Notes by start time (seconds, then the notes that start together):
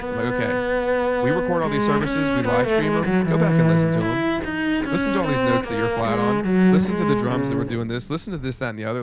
0.00 B3
1.63 G#3
2.04 C#4
2.44 B3
2.64 A3
2.82 G#3
3.05 F#3
3.25 E3
4.00 E4
4.44 D#4
4.84 C#4
5.23 C4
5.64 A#3
6.05 G#3
6.44 F#3
6.88 G#3
7.27 C#3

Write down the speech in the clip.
I'm like, okay. We record all these services, we live stream them. Go back and listen to them. Listen to all these notes that you're flat on. Listen to the drums that we're doing this. Listen to this, that, and the other.